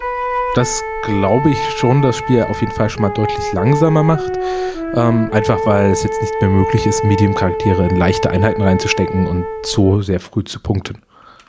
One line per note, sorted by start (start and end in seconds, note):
0.00 0.57 B4
0.57 2.93 A4
2.96 3.55 G#4
3.55 3.84 A4
3.84 4.12 G#4
4.12 4.71 F#4
4.74 5.29 E4
5.29 10.00 A4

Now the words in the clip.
das glaube ich schon, das Spiel auf jeden Fall schon mal deutlich langsamer macht. Ähm, einfach weil es jetzt nicht mehr möglich ist, Medium-Charaktere in leichte Einheiten reinzustecken und so sehr früh zu punkten.